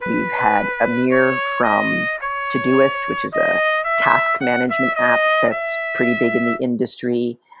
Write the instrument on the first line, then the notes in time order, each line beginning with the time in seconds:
trumpet
0.00 B4
1.10 C#5
1.63 D#5
2.20 C#5
3.32 D#5
3.84 E5
4.40 F#5
4.69 E5
4.95 D#5
5.50 E5